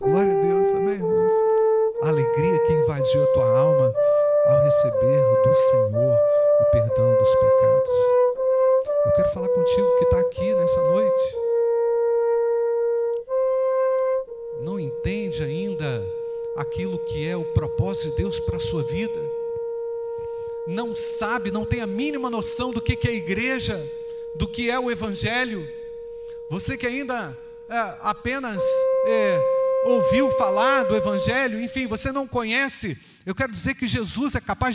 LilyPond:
\new Staff \with { instrumentName = "horn" } { \time 4/4 \tempo 4 = 61 g'4 a'4 ais'4 c''4 | d''4 c''4 d''4 c''4 | b'8 c''8 d''8 b'4 c''4 ais'8~ | ais'4. c''4 ais'4.~ |
ais'1~ | ais'1~ | ais'1~ | ais'4 c''2. | }